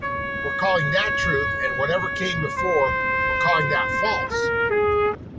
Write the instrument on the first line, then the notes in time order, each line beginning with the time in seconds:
trumpet
0.01 C#5
2.56 C5
4.30 A#4
4.70 G#4